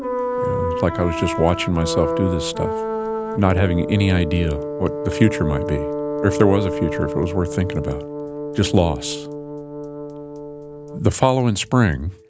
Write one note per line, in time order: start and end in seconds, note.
0.00 0.85 B3
0.86 1.71 E4
1.73 2.53 E3
2.53 3.38 A3
3.42 10.99 D3